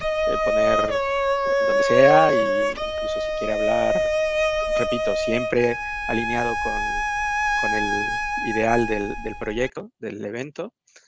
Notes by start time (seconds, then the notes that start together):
0.00 D#5
0.90 C#5
2.76 D#5
5.56 G#5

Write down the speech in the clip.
eh, poner donde sea, y incluso si quiere hablar, repito, siempre alineado con, con el ideal del, del proyecto, del evento,